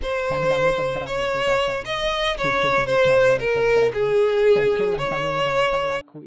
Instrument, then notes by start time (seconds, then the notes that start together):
violin
0.02 C5
1.06 C#5
1.85 D#5
2.37 C#5
2.86 C5
3.39 A#4
3.93 G#4
4.98 C#5